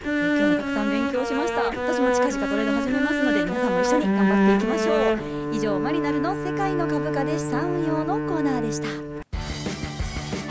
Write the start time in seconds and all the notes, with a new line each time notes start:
0.04 D4
0.60 C#4
1.14 A#3
1.75 B3
2.30 C#4
2.91 D4
3.47 B3
4.02 G3
4.60 A3
5.18 D3